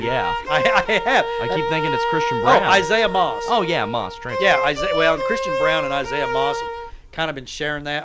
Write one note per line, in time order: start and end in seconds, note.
0.00 0.43 A#4
0.45 0.85 C5
0.85 4.28 A#4
4.28 4.71 C5
4.75 5.16 D5
5.16 6.03 C5
6.03 6.90 A#4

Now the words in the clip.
Yeah. I, I have. I keep thinking it's Christian Oh, Braun. Isaiah Moss. Oh yeah, Moss transfer. Yeah, Isaiah. Well, and Christian Braun and Isaiah Moss have kind of been sharing that.